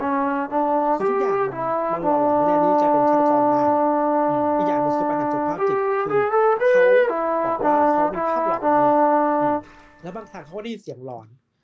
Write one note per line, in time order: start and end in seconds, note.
0.00 0.49 C#4
0.49 0.99 D4
0.99 1.50 G4
1.51 2.01 E4
2.01 5.57 D4
5.57 6.08 G4
6.09 6.31 G#4
6.31 6.56 A4
6.60 7.08 B4
7.08 7.59 E4
7.62 8.12 D4
8.13 8.61 E4
8.61 9.63 D4